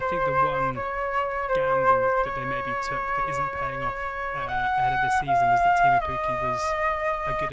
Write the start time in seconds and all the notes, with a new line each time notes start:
0.00 C5
0.75 C#5
1.48 C5
2.24 C#5
4.48 F#5
5.26 F5
6.00 D#5